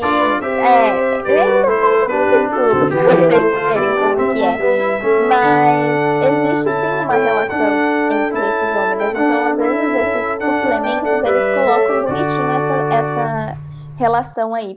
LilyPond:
<<
  \new Staff \with { instrumentName = "trumpet" } { \time 4/4 \tempo 4 = 144 d''4 e''2 d''4 | c''4 b'4 a'4 g'4 | c''4 d''4 e''2~ | e''4 fis''2. |
a''4 g''4 fis''4. g''8 | a''4. g''8 fis''4 e''4~ | e''4 fis''4 g''8 fis''8 e''4~ | e''4 d''2. | }
  \new Staff \with { instrumentName = "horn" } { \time 4/4 a'8 b'8 c''2 b'4 | a'4 g'4 fis'4 e'4~ | e'8 a'8 g'4. a'8 b'4 | a'1~ |
a'4 cis''4 a'2~ | a'1~ | a'2 d''2 | cis''4 a'2. | }
  \new Staff \with { instrumentName = "trombone" } { \time 4/4 f'4 g'2~ g'8 fis'8 | e'4 d'4. c'8 b4 | a8 f'8 e'8 d'8 c'8 a8 b8 e'8 | cis'4 d'2. |
e'2 d'2 | e'2 d'4 e'4~ | e'4 d'2 b'4 | a'8 g'8 fis'2. | }
  \new Staff \with { instrumentName = "tuba" } { \time 4/4 d'4 c'2 g4 | a4 b8 c'8 d'8 d8 e4 | a4 b4 c'4 g4 | a4 d2 d'4 |
cis'4 a4 d'2 | cis'2 d'2 | cis'4 d'8 cis'8 b8 a8 g4 | a4 d2. | }
>>